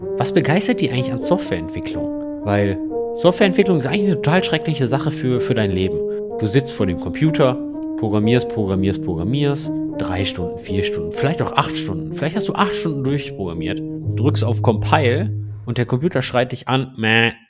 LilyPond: \new Staff \with { instrumentName = "tuba" } { \time 4/4 \tempo 4 = 124 g2 c'8 d'8 dis'4 | d'4 dis'4 ais4 c'8 ais8 | gis4 ais4 dis4 g4 | gis4 ais4 c'4 d'4 |
dis'4 ais4 dis2 | dis'8 d'8 c'8 ais8 gis4 ais4 | dis4 f8 g8 gis4 cis4 | dis4 gis,2. | }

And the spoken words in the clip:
was begeistert die eigentlich an Softwareentwicklung? Weil Softwareentwicklung ist eigentlich eine total schreckliche Sache für, für dein Leben. Du sitzt vor dem Computer, programmierst, programmierst, programmierst, drei Stunden, vier Stunden, vielleicht auch acht Stunden. Vielleicht hast du acht Stunden durchprogrammiert, drückst auf Compile und der Computer schreit dich an, meh,